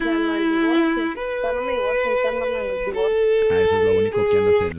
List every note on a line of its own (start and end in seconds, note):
0.00 1.15 E4
1.15 2.91 B4
2.94 4.12 A4
4.12 4.71 G#4